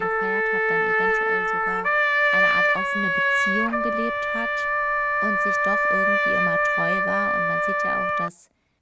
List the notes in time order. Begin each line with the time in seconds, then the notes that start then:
0.00 A4
1.84 D5
2.75 C#5
3.71 D5